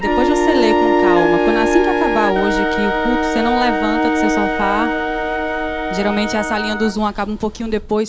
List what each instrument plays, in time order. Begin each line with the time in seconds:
0.00 bassoon D4, viola F4, violin A#4, trumpet A#5
1.15 trumpet G#5
2.33 bassoon D#4, viola D#4, trumpet F#5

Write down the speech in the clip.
depois de você ler com calma, quando assim que acabar hoje que o culto, você não levanta do seu sofá. Geralmente a salinha do Zoom acaba um pouquinho depois,